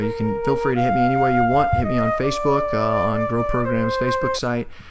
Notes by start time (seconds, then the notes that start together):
0.00 A#4
0.75 F5
1.83 D#5
2.21 D5
3.65 C5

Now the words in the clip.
you can feel free to hit me any way you want. Hit me on Facebook, uh, on Grow Programs Facebook site.